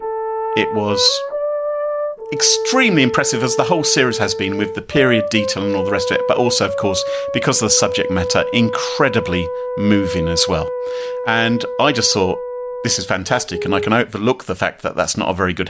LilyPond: \new Staff \with { instrumentName = "horn" } { \time 4/4 \tempo 4 = 138 a'2 b'8 cis''8 d''4~ | d''4 a'2.~ | a'2.~ a'16 d''8.~ | d''16 c''8 b'2~ b'8 cis''8.~ |
cis''4~ cis''16 b'2~ b'8.~ | b'1~ | b'1~ | b'2~ b'8 a'8 gis'4 | }